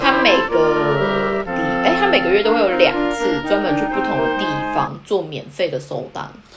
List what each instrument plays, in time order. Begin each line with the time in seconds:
0.00 bassoon C4, clarinet E4, oboe G4, flute C5
0.26 oboe A4
0.47 bassoon A#3, clarinet F4, oboe A#4, flute D5
0.74 bassoon A3
0.95 bassoon G3, clarinet G4, flute E5
1.45 bassoon F3, clarinet C4, oboe A4, flute F5
2.42 bassoon A#3, clarinet D4, oboe A#4
2.68 bassoon C4, clarinet D#4
2.90 bassoon D4, clarinet F4
3.17 bassoon A#3, clarinet D4
3.42 bassoon D#4, clarinet D#4, flute G5
3.66 bassoon D4
3.90 bassoon C4, oboe C5
4.16 bassoon A#3
4.35 bassoon G#3, flute G#5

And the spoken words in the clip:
他每个礼，哎，他每个月都会有两次专门去不同的地方做免费的收单。